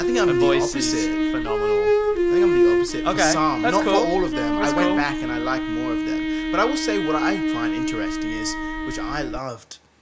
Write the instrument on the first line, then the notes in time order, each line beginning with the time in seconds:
viola
0.00 F4
0.73 D#4
1.45 G#4
2.15 F4
2.88 D#4
4.32 D4
5.04 D#4